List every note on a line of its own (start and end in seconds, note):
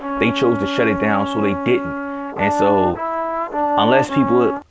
0.00 2.36 C#4
2.38 2.94 D4
2.95 3.51 E4
3.51 4.07 D4
4.07 4.62 C#4